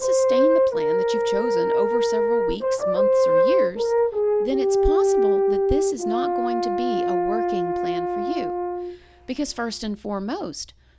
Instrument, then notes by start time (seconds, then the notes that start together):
horn
0.00 C5
0.72 A#4
2.60 C5
2.79 D5
2.96 C5
3.75 A#4
4.12 G#4
4.48 G4
5.98 F4